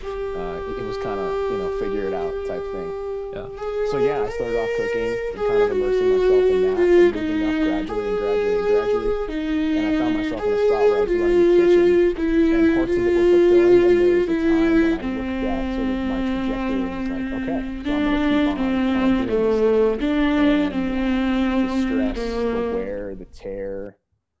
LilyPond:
\new Staff \with { instrumentName = "viola" } { \time 4/4 \tempo 4 = 84 g'1~ | g'4 gis'4 ais'4. gis'8 | fis'4. f'8 dis'4 gis'4~ | gis'4 dis'4. gis'4 f'8~ |
f'4 e'4 f'2 | e'4 c'2.~ | c'4 d'4 c'4 a4 | d'4 c'2 ais4 | }